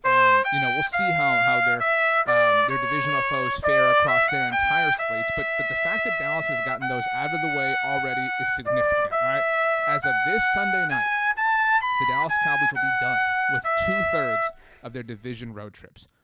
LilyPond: \new Staff \with { instrumentName = "trumpet" } { \time 4/4 \tempo 4 = 132 c''4 g''4 f''2 | e''4 d''4 cis''2 | d''4 e''8 fis''8 g''4 e''4~ | e''2. fis''4~ |
fis''2. d''4 | e''2 fis''2 | gis''4 a''4 b''4 gis''4 | fis''2 e''2 | }